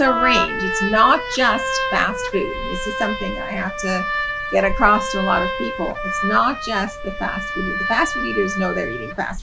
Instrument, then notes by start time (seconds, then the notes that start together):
oboe
0.04 E4
0.46 A4
1.15 B4
1.37 C5
2.08 B4
2.31 C5
3.66 D5
4.58 C5
5.94 D5
6.42 D#5
6.85 D5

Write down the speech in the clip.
a range. It's not just fast food. This is something I have to get across to a lot of people. It's not just the fast food. The fast food eaters know they're eating fast